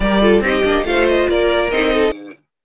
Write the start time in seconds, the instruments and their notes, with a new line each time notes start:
0.00 cello G3, viola G4, violin A#4 D5
0.21 viola F4, violin A4
0.40 cello C4, viola D#4, violin G4 D#5
0.64 cello A#3, viola D4
0.84 cello A3, viola F4, violin C5 F5
1.07 violin D#5
1.29 cello A#3, violin A#4 D5
1.70 cello C4, viola D#4, violin D#5
1.93 violin A4